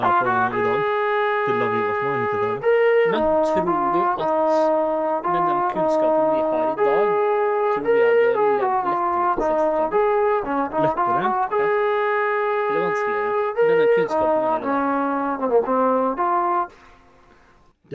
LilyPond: \new Staff \with { instrumentName = "trombone" } { \time 4/4 \tempo 4 = 115 f'8 fis'8 gis'2.~ | gis'4 ais'4 dis'4 f'4 | dis'2 f'4 dis'4~ | dis'4 gis'2 ais'4 |
gis'8 fis'8 f'4 dis'4 gis'4 | cis'8 dis'8 f'8 fis'8 gis'2~ | gis'2 ais'4 dis'4 | cis'4. c'16 ais16 c'4 f'4 | }